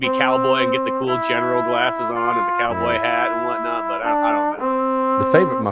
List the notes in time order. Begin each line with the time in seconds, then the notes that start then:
0.02 C4
1.07 E4
2.15 F4
2.69 E4
4.03 D4
4.59 C4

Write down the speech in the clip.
be cowboy and get the cool general glasses on and the cowboy Yeah. hat and whatnot. But I don't, I don't know. The favorite, my